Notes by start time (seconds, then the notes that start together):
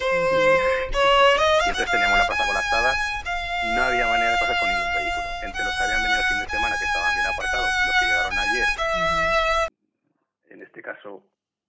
0.00 C5
0.93 C#5
1.37 D#5
1.59 F5
1.73 F#5
1.86 F5
2.30 G#5
3.25 F5
5.53 F#5
6.48 G#5
7.40 F#5
8.30 G#5
8.77 E5